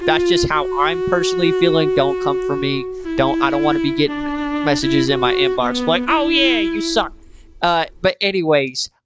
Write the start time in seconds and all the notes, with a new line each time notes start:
0.00 F4
0.50 F#4
3.04 E4
4.06 D4
4.82 E4
5.08 F#4
5.59 B3
6.08 E4